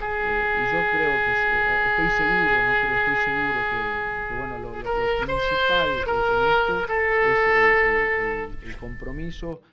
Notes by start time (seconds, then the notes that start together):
0.00 G#4
4.85 A#4
5.28 C5
6.06 A#4
6.88 A4